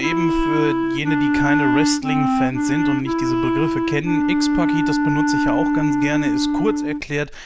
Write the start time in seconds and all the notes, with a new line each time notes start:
0.00 E4
1.01 D4
2.00 C4
2.51 D4
3.04 E4
4.01 D4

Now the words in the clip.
eben für jene, die keine Wrestling-Fans sind und nicht diese Begriffe kennen. X-Paket, das benutze ich ja auch ganz gerne, ist kurz erklärt